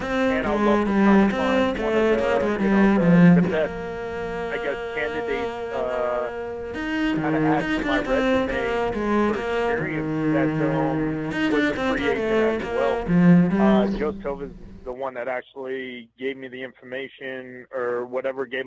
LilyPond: \new Staff \with { instrumentName = "cello" } { \time 4/4 \tempo 4 = 138 c'4 gis4 g4 c'4 | a4 ais8 gis8 g4 f4 | ais1~ | ais2.~ ais8 dis'8~ |
dis'8 dis4 dis'8 d'8 c'4 ais8~ | ais8 gis4 ais4 dis4.~ | dis2 dis'8 d'8 c'8 ais8 | a4 ais4 f4 g4 | }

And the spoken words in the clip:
and I was also trying to find one of the you know the the best I guess, candidates uh, to kind of add to my resume for experience that um, was a free agent as well. Uh, Joe Silva is the one that actually gave me the information or whatever, gave